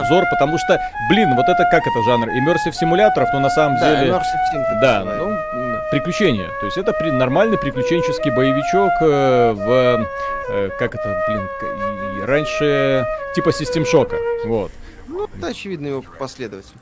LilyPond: \new Staff \with { instrumentName = "flute" } { \time 4/4 \tempo 4 = 132 f''4 fis''4 gis''8 fis''8 f''4 | ais''4 gis''4 fis''4 f''4~ | f''4 fis''4 e''4 dis''4~ | dis''2 cis''4 dis''4 |
cis''4 b'4 dis''4 f''4 | fis''8 f''8 dis''4 cis''4 b'8 cis''8 | dis''4 cis''2 dis''4~ | dis''4 cis''4 b'4 ais'4 | }